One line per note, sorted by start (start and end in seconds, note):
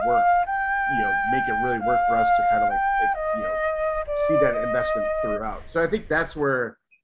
0.00 0.45 F5
0.45 1.80 G5
1.80 2.69 F5
2.69 3.14 G5
3.14 4.04 D#5
4.07 4.52 D5
4.52 5.42 D#5